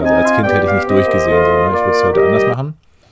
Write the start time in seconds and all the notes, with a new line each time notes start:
0.00 C4 D#4 D#5 G#5
0.23 F4
0.42 B3 G4 D5 G5
0.66 F5
0.85 C4 C5 D#5
1.05 A#3
1.28 A3 F4
1.69 A#3 A#4 D5
2.12 G3 G4 D#5